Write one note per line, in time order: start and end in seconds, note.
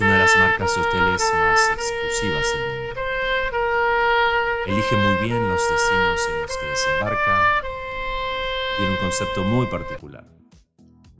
0.00 0.59 A4
0.60 1.18 A#4
1.18 1.76 A4
1.76 2.94 A#4
2.96 3.52 C5
3.52 4.68 A#4
4.68 5.26 C5
5.29 6.47 A#4
6.48 7.05 C5
7.05 7.63 D5
7.63 9.98 C5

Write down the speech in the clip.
una de las marcas de hoteles más exclusivas del mundo. Elige muy bien los destinos en los que desembarca. Tiene un concepto muy particular.